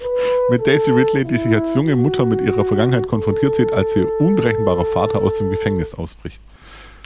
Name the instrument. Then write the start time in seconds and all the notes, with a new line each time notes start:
horn
0.00 B4
0.58 A4
1.23 E4
1.83 F#4
3.11 A4